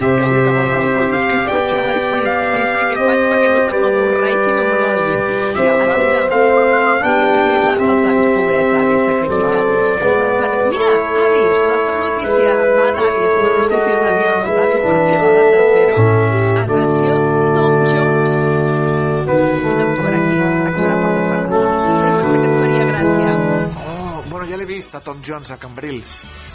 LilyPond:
<<
  \new Staff \with { instrumentName = "trumpet" } { \time 4/4 \tempo 4 = 81 e''4. f''8 g''4 f''4 | dis''4 d''2~ d''8 e''8~ | e''8 f''4 g''4 e''4.~ | e''8 d''2 cis''4.~ |
cis''8 b'4 cis''4 dis''4 e''8~ | e''2~ e''8 d''4.~ | d''2 b'2~ | b'4 a'4 b'2 | }
  \new Staff \with { instrumentName = "horn" } { \time 4/4 c''2 d''2 | c''4 b'2~ b'8 c''8~ | c''4. g'2~ g'8~ | g'8 a'4 b'4 a'4.~ |
a'8 b'4 a'2 b'8~ | b'8 a'4. g'8 fis'4.~ | fis'2. e'4 | cis'2 fis'4 e'8 d'8 | }
  \new Staff \with { instrumentName = "trombone" } { \time 4/4 g'1~ | g'1~ | g'8 c'4 d'4 c'4.~ | c'4. b4 e'4.~ |
e'2~ e'8 fis'4 e'8 | d'4 b8 cis'4 a4.~ | a2 b8 a8 g8 fis8 | gis4 a2 gis4 | }
  \new Staff \with { instrumentName = "tuba" } { \time 4/4 c4 c'4 b2 | c'4 g2~ g8 c'8 | b8 a4 b4 c'4.~ | c'8 fis4 gis4 a4.~ |
a8 gis4 a8 gis4 fis8 gis8 | e8 a4 a,4 d4.~ | d2 dis4 e4 | f4 fis8 e8 d4 e4 | }
>>